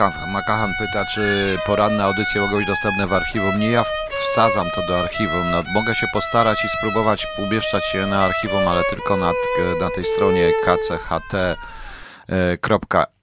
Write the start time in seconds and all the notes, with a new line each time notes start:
0.00 F#5
1.54 D#5
2.04 F#5
2.54 G#5
3.07 F#5
3.35 E5
3.57 D#5
4.10 C#5
4.61 D#5
5.13 E5
5.64 F#5
6.14 E5
7.18 D#5
8.19 E5
8.45 D5
8.69 C#5
8.98 B4
10.00 A4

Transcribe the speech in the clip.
Makahan pyta, czy poranne audycje mogą być dostępne w archiwum. Nie ja wsadzam to do archiwum. No, mogę się postarać i spróbować umieszczać je na archiwum, ale tylko na, na tej stronie kcht.eu.